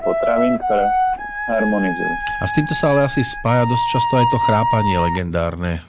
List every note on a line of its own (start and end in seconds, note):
0.00 0.58 E5
0.58 1.16 F#5
1.16 3.45 G#5
3.45 5.17 A#5